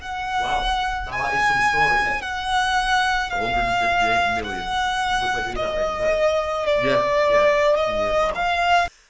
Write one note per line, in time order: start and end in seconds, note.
0.00 1.11 F#5
1.12 2.21 G#5
2.21 3.30 F#5
3.30 4.41 F5
4.43 5.55 F#5
5.56 6.66 D#5
6.66 7.76 D5
7.76 8.31 D#5
8.35 8.88 F5